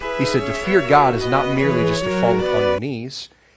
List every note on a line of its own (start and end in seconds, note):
0.00 0.17 E4
0.00 0.79 G#4
0.00 0.37 B4
0.00 1.20 E5
0.19 0.39 D#4
0.37 0.59 C#4
0.37 1.17 C#5
0.62 0.79 B3
0.79 1.19 A#3
0.79 1.60 F#4
1.19 1.62 B3
1.19 1.99 B4
1.19 1.57 D#5
1.57 2.00 G#4
1.57 2.37 C#5
1.63 2.02 E3
2.01 2.40 F#3
2.01 2.78 F#4
2.01 2.43 A#4
2.39 2.78 B3
2.39 2.78 B4
2.39 2.78 D5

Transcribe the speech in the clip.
He said, to fear God is not merely just to fall upon your knees.